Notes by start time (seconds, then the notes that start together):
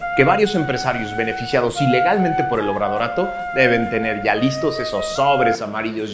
0.00 F5
0.42 F#5
1.74 F5
2.12 F#5
2.58 G#5
2.81 F#5
3.00 F5
4.30 D#5
5.15 F5